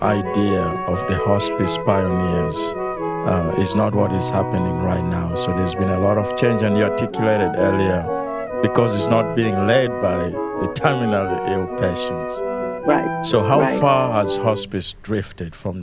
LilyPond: <<
  \new Staff \with { instrumentName = "flute" } { \time 4/4 \tempo 4 = 131 cis''2 dis''4 e''4 | dis''4. e''8 dis''8 cis''4.~ | cis''8 b'2. dis''8~ | dis''8 cis''4 dis''4 e''4 fis''8~ |
fis''8 gis''4 fis''8 e''8 dis''4 e''8~ | e''8 fis''4 dis''4 cis''4 fis''8~ | fis''4. dis''4. e''4 | g''4 c''4 d''4 b'4 | }
  \new Staff \with { instrumentName = "saxophone" } { \time 4/4 ais'8 b'8 cis''4. b'4.~ | b'2.~ b'8 ais'8~ | ais'8 fis'2. b'8~ | b'8 cis''4 b'2 a'8~ |
a'8 b'4 cis''4 b'4.~ | b'8 cis''4 b'4 gis'4 fis'8 | gis'8 ais'4 b'2~ b'8~ | b'4 a'2 g'4 | }
  \new Staff \with { instrumentName = "saxophone" } { \time 4/4 fis'2. e'8 gis'8 | a'8 fis'4 e'8 fis'8 gis'4 fis'8 | e'8 dis'2. fis'8~ | fis'2~ fis'8 b4 cis'8 |
dis'8 e'4 cis'4 fis'4 gis'8~ | gis'8 fis'2 e'8 dis'8 cis'8~ | cis'8 fis'2~ fis'8 b4 | e'2 d'2 | }
  \new Staff \with { instrumentName = "tuba" } { \time 4/4 fis8 gis8 ais8 fis8 b8 a8 gis8 e8 | fis8 b8 a8 gis8 fis8 e4 fis8~ | fis8 b,2. b8~ | b8 ais4 b8 a8 gis4 fis8~ |
fis8 e4 ais4 b4 e8~ | e8 ais4 b4 cis'8 b8 ais8~ | ais8 fis4 b4. g8 fis8 | e4 a8 g8 fis4 g4 | }
>>